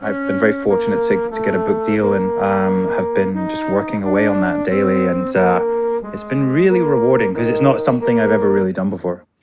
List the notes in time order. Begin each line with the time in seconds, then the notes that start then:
0.01 C#4
0.69 A#3
1.30 A3
2.01 A#3
3.33 D#4
4.03 D4
4.69 C4
5.35 A#3
6.02 G#3
6.68 A#3
7.33 D#3
7.99 A#3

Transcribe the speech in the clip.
I've been very fortunate to, to get a book deal and um, have been just working away on that daily. And uh, it's been really rewarding because it's not something I've ever really done before.